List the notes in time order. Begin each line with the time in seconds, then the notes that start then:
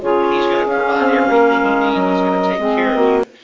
0.00 C#3 F4 G#4 C#5
0.65 C#4 F5
0.98 C4
1.27 A#3 A#4
1.62 G#3
1.92 F#3 D#5
2.58 G#3 C4 G#4
2.95 A#3 F#4